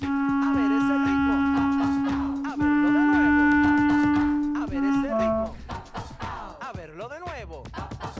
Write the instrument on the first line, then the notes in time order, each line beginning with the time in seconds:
clarinet
0.00 C#4
2.55 D4
4.69 C#4
5.06 A3